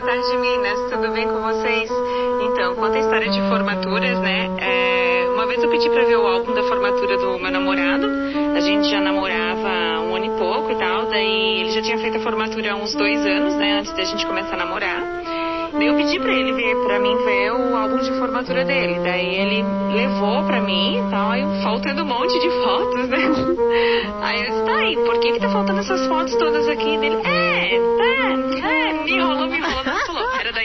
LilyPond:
\new Staff \with { instrumentName = "bassoon" } { \time 4/4 \tempo 4 = 65 b4 a4 b4 a8 g8 | fis4 b4 ais4 b4 | cis'4 d'4 a2~ | a2 d'4 e'4 |
f'8 e'8 d'8 c'8 b4 c'4 | f4 g2. | b4 c'8 ais8 gis8 a8 ais8 g8 | c'8 ais8 a8 f8 ais8 c'8 dis'8 c'8 | }